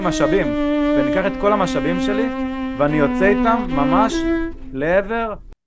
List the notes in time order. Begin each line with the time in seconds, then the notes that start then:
0.00 D#4
0.40 D4
1.21 C4
2.88 B3
3.68 C4
4.11 E4